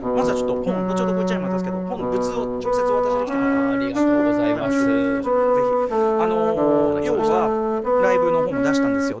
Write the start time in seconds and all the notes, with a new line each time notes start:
0.00 B2
0.65 F#3
1.97 B2
2.62 B3
3.26 C#4
3.94 D4
4.59 C#4
5.23 B3
5.89 A3
6.54 D3
7.17 A3
7.83 B3
8.50 C#4